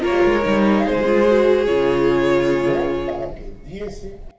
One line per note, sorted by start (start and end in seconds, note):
0.00 0.24 A#3
0.00 0.41 F4
0.00 0.83 A#4
0.00 0.85 C#5
0.25 0.45 G#3
0.42 0.87 G3
0.42 1.04 D#4
0.83 1.67 G#3
0.83 3.30 G#4
0.83 1.65 C5
1.05 1.26 F4
1.26 1.67 F#4
1.65 3.31 C#3
1.65 3.31 F4
1.65 3.30 C#5